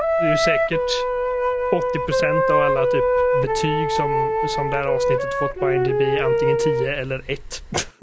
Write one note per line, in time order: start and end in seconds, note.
0.00 0.69 E5
0.71 2.08 B4
2.10 2.75 C5
2.75 3.44 B4
3.45 4.83 A4
4.85 5.18 B4
5.18 5.52 C#5
5.55 5.87 F#4
5.87 6.22 G#4
6.22 6.91 A#4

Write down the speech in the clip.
det är säkert 80% av alla typ betyg som, som det här avsnittet fått på IMDb antingen 10 eller 1.